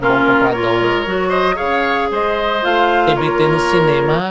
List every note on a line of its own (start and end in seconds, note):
0.00 0.79 A#3
0.00 0.53 C#4
0.00 0.50 F4
0.00 0.52 A#4
0.50 1.06 F4
0.50 1.28 A#4
0.50 1.30 C#5
0.81 1.05 G#3
1.05 1.58 F#3
1.05 1.55 F#4
1.28 1.55 C5
1.28 1.56 D#5
1.55 2.10 C#3
1.55 2.60 G#4
1.55 2.08 C#5
1.55 2.09 F5
2.10 2.63 G#3
2.10 3.16 C5
2.10 2.64 D#5
2.61 3.16 A3
2.61 4.19 F4
2.61 3.16 F5
3.16 4.20 A#3
3.16 4.20 A#4
3.16 4.20 C#5